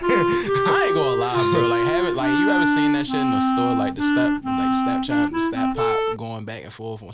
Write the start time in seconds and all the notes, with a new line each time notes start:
0.01 F4
0.44 G4
1.31 F4
2.19 D4
3.07 C4
3.96 D4
4.42 C4
5.07 D4
5.30 E4
5.52 C4
5.75 A4